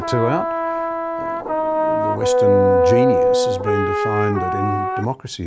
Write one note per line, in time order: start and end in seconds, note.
0.00 1.45 E4
1.48 2.18 D#4
2.18 3.63 B3
3.64 4.34 G#4
4.34 5.05 F#4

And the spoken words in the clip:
two out? Uh, the Western genius has been defined in democracy